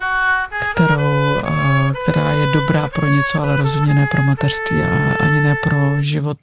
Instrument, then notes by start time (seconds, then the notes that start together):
oboe
0.00 F#4
0.51 G#4
0.74 A#4
0.97 B4
1.44 C#5
1.93 B4
2.92 C#5
3.42 B4
3.63 A4
3.87 G#4
4.37 A4